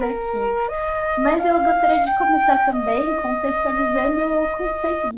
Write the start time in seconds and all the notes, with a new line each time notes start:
0.00 A#4
0.68 D#5
1.38 F5
2.05 G5
2.72 D#5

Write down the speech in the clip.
aqui. Mas eu gostaria de começar também contextualizando o conceito do